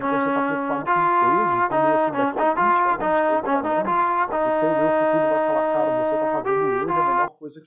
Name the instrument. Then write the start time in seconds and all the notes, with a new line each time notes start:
trombone
0.01 C#4
0.86 F4
1.70 D#4
2.13 C#4
2.38 D#4
2.56 F4
3.00 D#4
3.45 C#4
3.63 D#4
3.85 F4
4.31 D#4
6.44 G4
6.88 F4